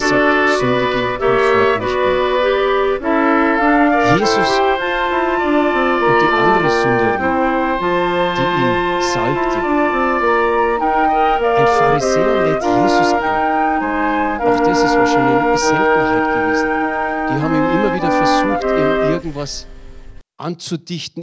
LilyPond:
<<
  \new Staff \with { instrumentName = "flute" } { \time 4/4 \tempo 4 = 100 d''2 e''4 d''4~ | d''4 e''4 f''4 g''4 | a''2 ais''8 a''8 g''4~ | g''4 a''2.~ |
a''4 ais''4 g''4 f''4 | dis''4 f''4 g''4 gis''4 | f''2 g''2~ | g''4 gis''4 g''8. f''16 dis''4 | }
  \new Staff \with { instrumentName = "oboe" } { \time 4/4 a'4 b'4 cis''4 b'4~ | b'4 a'4. d''8 c''4~ | c''4 d''2. | c''1 |
d''2 ais'8 dis''8 d''4 | c''4 ais'2 c''4 | ais'1~ | ais'4 c''4 d''4 c''4 | }
  \new Staff \with { instrumentName = "clarinet" } { \time 4/4 fis'2 g'4 fis'4 | g'4 e'4 d'8 ais'8 a'8 g'8 | f'1 | e'4 f'2.~ |
f'2 dis'8 ais'4 gis'8 | g'4 f'4 dis'2 | d'2 dis'2~ | dis'2 d'4 g'4 | }
  \new Staff \with { instrumentName = "bassoon" } { \time 4/4 d'4 b4 ais4 b4~ | b4 cis'4 d'4 e'4 | f'8 e'8 d'8 c'8 ais8 a8 ais4 | c'4 f2 f'8 e'8 |
d'8 c'8 ais4 dis'4 ais4 | c'4 d'4 dis'4 gis4 | ais2 dis2 | dis'4 c'4 b4 c'4 | }
>>